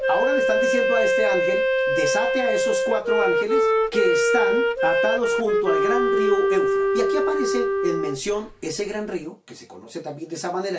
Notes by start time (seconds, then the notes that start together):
0.00 C5
3.04 A#4
3.46 A4
3.92 A#4
4.76 C5
5.20 A#4
5.45 G#4
5.63 G4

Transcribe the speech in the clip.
Ahora le están diciendo a este ángel, desate a esos cuatro ángeles que están atados junto al gran río Éufrates. Y aquí aparece en mención ese gran río, que se conoce también de esa manera,